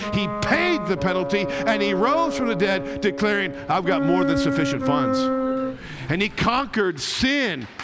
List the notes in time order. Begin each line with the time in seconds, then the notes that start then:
0.00 G#3
0.93 C#3
3.83 C#4
4.78 C4